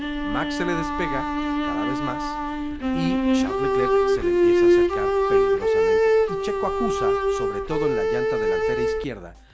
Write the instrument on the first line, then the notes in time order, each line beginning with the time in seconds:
viola
0.00 D4
2.80 C4
3.48 G4
4.22 F4
4.89 G4
5.61 A4
6.27 G4
7.70 A4